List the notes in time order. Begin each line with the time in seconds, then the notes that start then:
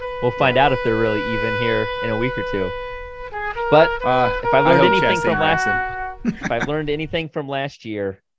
0.00 B4
3.31 G#4
3.55 A#4
4.00 B4
4.43 A#4
5.31 F#4